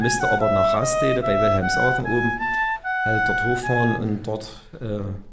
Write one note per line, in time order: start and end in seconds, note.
0.00 0.19 G#5
0.19 0.39 F#5
0.39 0.78 E5
0.78 1.18 D#5
1.20 1.60 E5
1.60 2.00 F#5
2.03 2.38 G#5
2.38 2.78 A5
2.83 3.61 F#5
3.61 4.02 G#5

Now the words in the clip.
Müsste aber nach Rastede bei Wilhelmshaven oben halt dort hochfahren und dort äh,